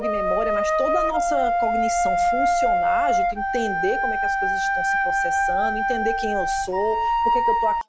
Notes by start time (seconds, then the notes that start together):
0.00 D#5
1.12 F5
3.35 G5
6.71 A#5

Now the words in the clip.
de memória, mas toda a nossa cognição funcionar, a gente entender como é que as coisas estão se processando, entender quem eu sou, por que, que eu estou aqui